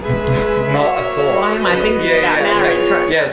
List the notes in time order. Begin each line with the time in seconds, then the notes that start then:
0.00 G#3 G#4 B4 E5
0.80 A#3 F#4 C#5
1.57 B3 B4 D#5
2.34 F4 G#4 C#5